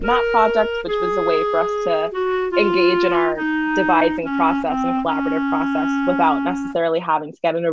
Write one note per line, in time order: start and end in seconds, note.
0.02 0.86 A#4
0.86 2.12 G#4
2.12 2.50 F#4
2.50 3.35 F4
3.35 4.19 D#4
4.22 4.64 C#4
4.66 5.04 C4
5.04 6.73 C#4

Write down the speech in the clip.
Map Project, which was a way for us to engage in our devising process and collaborative process without necessarily having to get in a